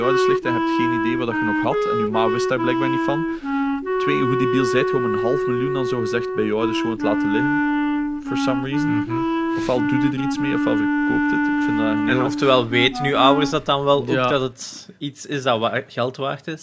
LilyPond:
\new Staff \with { instrumentName = "clarinet" } { \time 4/4 \tempo 4 = 142 fis'4 e'2 dis'4 | gis'4 fis'4 e'2 | cis'4 fis'2.~ | fis'2.~ fis'8 e'8~ |
e'8 d'2. cis'8~ | cis'8 d'4 e'4. d'4 | cis'8 d'2.~ d'8~ | d'2 cis'8 b8 cis'4 | }